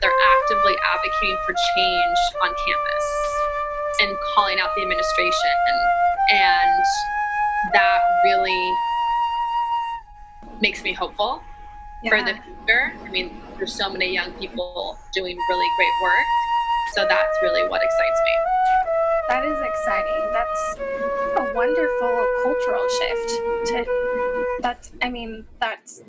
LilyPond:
\new Staff \with { instrumentName = "flute" } { \time 4/4 \tempo 4 = 78 c''8 d''8 dis''4 f''4 d''4~ | d''2 dis''4 f''4 | g''4 gis''4 f''4 ais''4~ | ais''4 gis''2.~ |
gis''1 | ais''2 dis''4 e''4 | fis''8 e''8 dis''2 cis''4 | b'2 ais'4 b'4 | }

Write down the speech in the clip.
they're actively advocating for change on campus and calling out the administration. And that really makes me hopeful yeah. for the future. I mean, there's so many young people doing really great work. So that's really what excites me. That is exciting. That's a wonderful cultural shift to that's I mean, that's